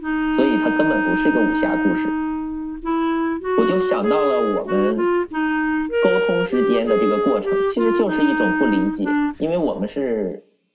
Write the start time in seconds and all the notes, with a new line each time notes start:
0.00 D#4
2.82 E4
3.40 F#4
4.00 G#4
4.64 F#4
4.94 F4
5.31 D#4
5.89 A#4
6.50 G4
6.84 G#4
7.43 G4
7.75 F4
8.04 D#4
9.01 D4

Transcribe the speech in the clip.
所以它根本不是一个武侠故事。我就想到了我们沟通之间的这个过程，其实就是一种不理解，因为我们是